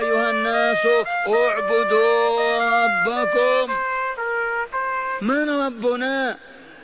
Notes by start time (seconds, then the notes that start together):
0.00 D5
0.52 D#5
1.05 F5
1.31 D#5
1.55 D5
2.36 D#5
2.59 F5
3.15 D5
3.67 C5
4.17 A#4
4.72 C5